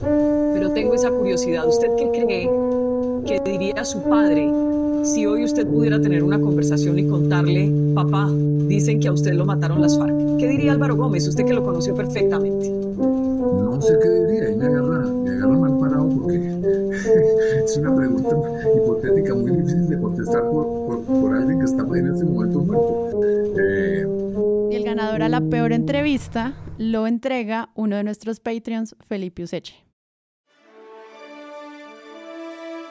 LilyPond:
\new Staff \with { instrumentName = "tuba" } { \time 4/4 \tempo 4 = 74 d'4 b4 ais4 b4 | cis'4 d'2 d4~ | d1 | d'4 d4 b4 g4 |
c'8 b8 a4 b4 c'4 | f8 g8 a4 c'8 ais8 a8 g8 | f4 ais4 c'4 f4 | ais8 gis8 g4 gis4 dis4 | }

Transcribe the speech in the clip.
pero tengo esa curiosidad. ¿Usted qué cree que diría su padre si hoy usted pudiera tener una conversación y contarle, papá, dicen que a usted lo mataron las FARC? ¿Qué diría Álvaro Gómez, usted que lo conoció perfectamente? No sé qué diría, y me agarra, me agarra mal parado porque es una pregunta hipotética muy difícil de contestar por, por, alguien que está en este momento muerto. Eh, y el ganador a la peor entrevista lo entrega uno de nuestros Patreons, Felipe Useche.